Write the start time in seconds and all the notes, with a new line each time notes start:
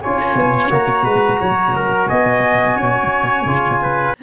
0.00 C#4 F4 C#5 G#5
0.35 B3
0.69 A#3 F#4 A#5
1.04 G#3 B4
1.39 F#3 C#5
1.76 A#4
2.07 B3 D#5 G#5
2.75 C#4 C#5
3.45 C#3 F4
3.82 B4